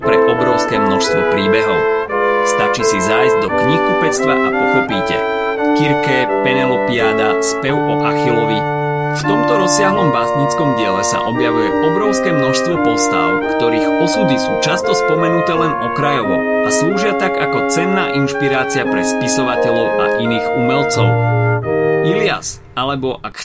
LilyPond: <<
  \new Staff \with { instrumentName = "trumpet" } { \time 4/4 \tempo 4 = 86 a'4. b'8 c''4 d''4 | c''4 d''4 e''8 f''8 g''4 | fis''4 e''2 fis''4~ | fis''4~ fis''16 a''4 ais''4.~ ais''16~ |
ais''4~ ais''16 dis''4 f''4 g''8.~ | g''4~ g''16 f''8 dis''8 cis''4 dis''8.~ | dis''16 f''2 g''8. gis''4~ | gis''4 f''2 dis''4 | }
  \new Staff \with { instrumentName = "horn" } { \time 4/4 e'4 a'8 gis'8 a'4 b'4 | a'4 g'2 a'4~ | a'4 b'4 a'2~ | a'4~ a'16 d''2~ d''8.~ |
d''16 ais'4 c''4 ais'4.~ ais'16~ | ais'16 c''2 ais'4 gis'8.~ | gis'1 | c''4 ais'4. gis'8 g'4 | }
  \new Staff \with { instrumentName = "trombone" } { \time 4/4 c'8 d'8 e'2 f'4 | e'4 d'4 c'8 d'8 e'4 | d'2 cis'4 d'4~ | d'4~ d'16 f'2~ f'8.~ |
f'16 g'2 f'4 dis'8.~ | dis'4~ dis'16 f'2 dis'8.~ | dis'16 cis'2~ cis'8. dis'4~ | dis'2 d'4 ais4 | }
  \new Staff \with { instrumentName = "tuba" } { \time 4/4 a8 b8 c'8 b8 a4 gis4 | a4 b4 c'4 cis'4 | d'4 g4 a4 d4~ | d4~ d16 d'4 ais4.~ ais16~ |
ais16 dis'8 d'8 c'4 d'4 dis'8 d'16~ | d'16 c'8 ais8 a4 ais4 c'8.~ | c'16 cis'2~ cis'8. c'4 | ais8 gis8 ais4 ais,4 dis4 | }
>>